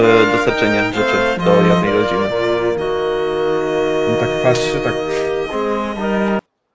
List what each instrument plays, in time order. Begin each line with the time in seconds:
0.00 cello D4, trombone F4, clarinet A#4, violin F5
0.47 cello D#4, trombone D#4, violin G5
0.92 cello A3, trombone C4, clarinet C5, violin F5
1.36 cello F3, trombone F4, clarinet A4, violin D#5
1.83 cello A#3, clarinet A#4, violin D5
2.28 cello A#2, trombone A#3, clarinet F4
2.76 cello D#3, clarinet F#4, violin D#5
5.04 clarinet G4
5.49 cello G#3, trombone C4, clarinet G#4
5.96 cello G3, trombone D#4, clarinet A#4